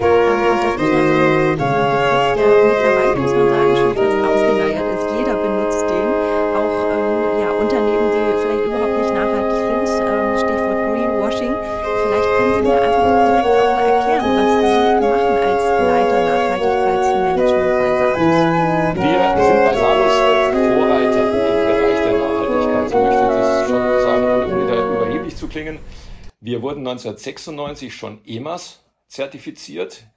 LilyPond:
<<
  \new Staff \with { instrumentName = "flute" } { \time 4/4 \tempo 4 = 76 cis''4 dis''4 f''4 dis''4 | cis''4 dis''4 c''2~ | c''2. dis''4~ | dis''1 |
f''4 fis''4 gis''8 fis''8 f''4~ | f''4 fis''4 dis''4 gis''4 | fis''4 e''4 dis''4 e''4 | cis''4 fis''8 e''8 dis''4 cis''4 | }
  \new Staff \with { instrumentName = "violin" } { \time 4/4 ais'4 c''4 cis''4 c''4 | gis'4 ais'4 gis'2~ | gis'1~ | gis'2. c''4 |
cis''2 dis''4 cis''4~ | cis''2 b'2 | ais'8 c''8 cis''4 gis'2~ | gis'4 fis'2. | }
  \new Staff \with { instrumentName = "horn" } { \time 4/4 f'4 fis'4 gis'4. fis'8 | f'4 dis'2.~ | dis'2. c'4~ | c'2. gis'4~ |
gis'4 ais'4 gis'2~ | gis'4 fis'2 e'8 dis'8 | cis'4 fis'2 e'4~ | e'8 dis'8 cis'4 b4 ais4 | }
  \new Staff \with { instrumentName = "tuba" } { \time 4/4 ais4 dis4 cis4 gis4 | cis4 g4 gis2~ | gis1~ | gis1 |
cis'8 c'8 ais4 c'4 cis'4 | b4 ais4 b4 e4 | fis8 gis8 ais4 c'4 cis'4~ | cis'8 b8 ais4 b4 fis4 | }
>>